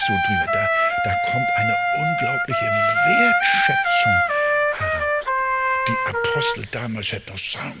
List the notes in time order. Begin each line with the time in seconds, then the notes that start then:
0.00 G5
0.46 E5
0.89 F5
2.49 E5
2.94 F5
3.40 G5
3.84 F5
4.28 D5
4.80 D#5
4.99 D5
5.26 C5
6.13 A#4